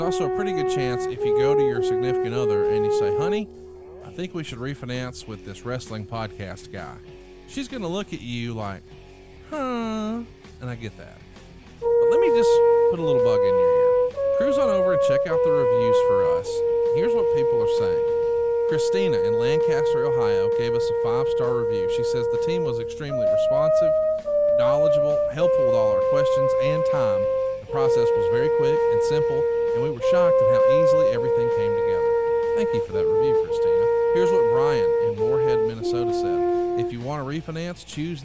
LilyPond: \new Staff \with { instrumentName = "horn" } { \time 4/4 \tempo 4 = 52 fis'4 gis'8 fis'8 gis'4 fis'4~ | fis'1~ | fis'2~ fis'16 ais'4 b'8.~ | b'16 cis''4 b'4 ais'4.~ ais'16~ |
ais'1 | dis''4 d''4 c''2 | ais'2 c''4 ais'4~ | ais'8 a'8 ais'4. a'8 f'4 | }